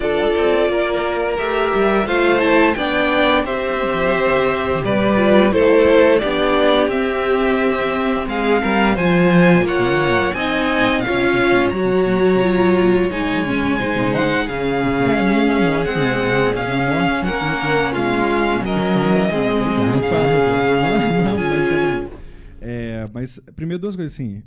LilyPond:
<<
  \new Staff \with { instrumentName = "violin" } { \time 4/4 \tempo 4 = 87 d''2 e''4 f''8 a''8 | g''4 e''2 d''4 | c''4 d''4 e''2 | f''4 gis''4 fis''4 gis''4 |
f''4 ais''2 gis''4~ | gis''8 fis''8 f''2 fis''4 | f''4 fis''4 f''4 dis''4~ | dis''4 f''2 gis''4 | }
  \new Staff \with { instrumentName = "violin" } { \time 4/4 a'4 ais'2 c''4 | d''4 c''2 b'4 | a'4 g'2. | gis'8 ais'8 c''4 cis''4 dis''4 |
cis''1 | c''4 gis'2.~ | gis'4 ais'4 f'4 ais'4 | gis'1 | }
  \new Staff \with { instrumentName = "viola" } { \time 4/4 f'2 g'4 f'8 e'8 | d'4 g'2~ g'8 f'8 | e'4 d'4 c'2~ | c'4 f'2 dis'4 |
f'4 fis'4 f'4 dis'8 cis'8 | dis'4 cis'2 gis4 | cis'1 | c'4 cis'2 f'4 | }
  \new Staff \with { instrumentName = "cello" } { \time 4/4 d'8 c'8 ais4 a8 g8 a4 | b4 c'2 g4 | a4 b4 c'2 | gis8 g8 f4 ais4 c'4 |
cis'4 fis2 gis4~ | gis4 cis4 cis'4 c'4 | cis'4 ais4 gis4 fis4 | gis4 cis2 cis'4 | }
>>